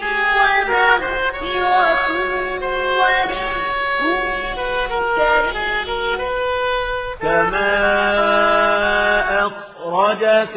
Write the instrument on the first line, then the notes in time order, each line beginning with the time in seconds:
oboe
0.00 G#4
0.67 A#4
1.00 C5
1.33 C#5
2.61 C5
3.27 C#5
4.56 B4
4.89 A#4
5.53 G#4
5.86 A#4
6.18 B4
7.19 A4
7.52 G#4
7.80 F#4
8.15 E4
8.80 F#4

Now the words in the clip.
ومغفرة ورزق كريم. كما أخرجك